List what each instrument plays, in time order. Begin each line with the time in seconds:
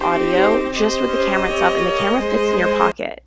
0.00 cello C4, viola D#4, violin G4 C5
0.73 viola G4, violin C5 D#5
1.07 cello C#4
1.48 cello C4, violin C#5
1.79 cello A#3
2.18 cello G#3, viola G#4, violin C5